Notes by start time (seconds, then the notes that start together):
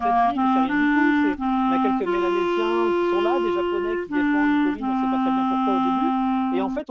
0.00 A#3
0.34 C4
0.67 D4
1.37 C4
2.03 F4
4.08 D4
4.79 C4